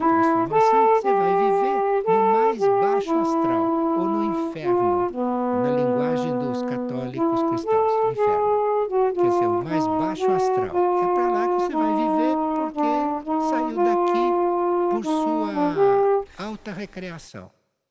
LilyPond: \new Staff \with { instrumentName = "saxophone" } { \time 4/4 \tempo 4 = 118 e'4 a'4 g'2 | a'4 g'4 e'2~ | e'4 f'4 b2~ | b2 e'4 a'4 |
gis'4. fis'8 f'4 dis'4 | fis'4 f'2 dis'4~ | dis'4 d'4 dis'4 f'4~ | f'4. dis'4 d'8 g'4 | }